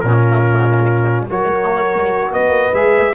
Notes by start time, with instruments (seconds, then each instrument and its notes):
0.00 tuba A#2, trombone C#4, horn F4, trumpet A#4
1.29 tuba F#3, trombone F#4, horn A#4, trumpet C#5
2.31 tuba B3, horn B4, trumpet D#5
2.48 tuba A#3
2.73 tuba G#3, trombone G#4, trumpet E5